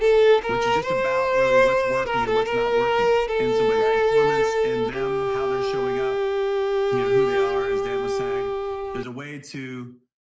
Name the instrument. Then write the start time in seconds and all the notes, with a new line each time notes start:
violin
0.00 A4
0.42 A#4
0.82 C5
2.05 A#4
2.26 A4
2.45 A#4
3.27 A4
4.93 G4